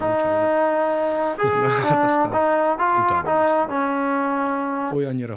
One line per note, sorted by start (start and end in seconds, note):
0.00 1.38 D#4
1.38 1.83 G#4
1.83 2.29 D4
2.32 2.78 D#4
2.78 3.24 F4
3.25 3.68 D#4
3.68 4.95 C#4